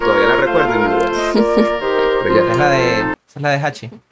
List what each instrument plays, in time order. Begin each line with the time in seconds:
0.00 bassoon A#3, clarinet F4, oboe A#4, flute C#5
0.45 bassoon A3, oboe C5, flute F5
0.67 oboe A#4
0.89 oboe C5
1.13 flute D#5
1.34 bassoon A#3, oboe A#4, flute D5
1.79 bassoon D#3, clarinet G4, flute C5
2.26 bassoon F3, clarinet F4
2.70 bassoon F2, oboe A4
2.95 clarinet D#4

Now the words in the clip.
Todavía la recuerdo y me duele. Pero ya, Es la de, es la de Hachi.